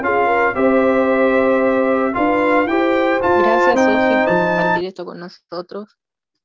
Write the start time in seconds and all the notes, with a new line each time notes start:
0.00 C#4 F4 G#4 F5
0.26 A#4
0.55 C4 G4 C5 E5
2.13 D4 F4 B4 F5
2.65 E4 G4 C5 G5
3.21 F4 A5
3.73 C4 D#4 G5
4.26 F3 A5